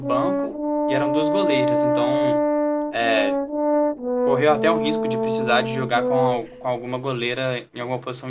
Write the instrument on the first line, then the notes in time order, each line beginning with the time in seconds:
horn
0.00 C#4
0.52 D4
2.99 C#4
3.47 D4
3.96 B3
4.45 A3
5.92 B3